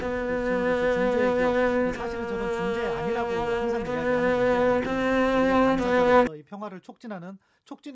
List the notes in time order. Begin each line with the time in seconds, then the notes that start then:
0.00 B3
1.95 A#3
3.86 B3
4.85 C4
5.78 B3